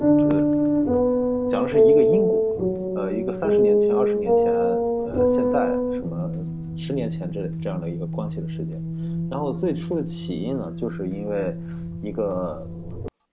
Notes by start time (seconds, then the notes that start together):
0.00 D4
0.87 B3
1.72 A3
2.59 F#3
3.42 G#3
4.25 A#3
5.15 B3
6.00 E3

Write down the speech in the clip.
呃，讲的是一个因果，呃，一个三十年前、二十年前，呃，现在什么十年前这这样的一个关系的事件。然后最初的起因呢，就是因为一个